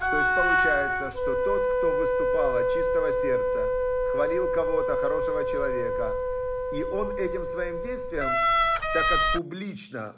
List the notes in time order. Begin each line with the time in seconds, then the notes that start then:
0.00 F#4
1.14 B4
8.20 E5
8.81 D#5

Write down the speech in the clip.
То есть получается, что тот, кто выступал от чистого сердца, хвалил кого-то, хорошего человека, и он этим своим действием, так как публично